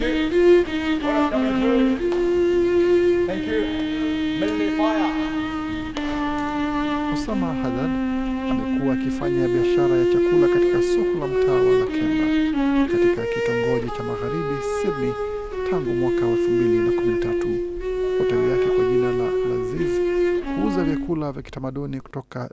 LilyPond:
\new Staff \with { instrumentName = "viola" } { \time 4/4 \tempo 4 = 91 dis'8 f'8 dis'8 d'8 c'4 f'4~ | f'4 dis'2.~ | dis'4 d'2 c'4~ | c'2 f'2~ |
f'4 fis'4 dis'4 cis'8 f'8 | ais'4 gis'2~ gis'8 fis'8 | f'2. fis'4~ | fis'2 f'4 cis'4 | }